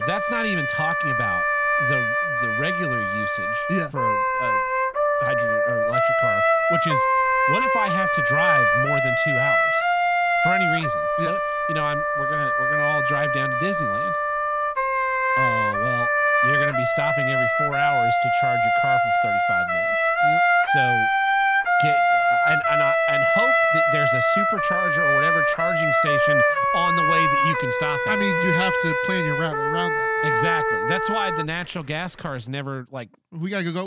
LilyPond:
\new Staff \with { instrumentName = "trumpet" } { \time 4/4 \tempo 4 = 61 d''1 | c''4 d''4 e''4 c''4 | d''4 e''4 f''4 d''4~ | d''2. c''4 |
d''4 e''4 f''2 | e''8 f''8 g''4 f''4 e''4~ | e''4 d''4 e''8 d''8 cis''4 | b'2 a'2 | }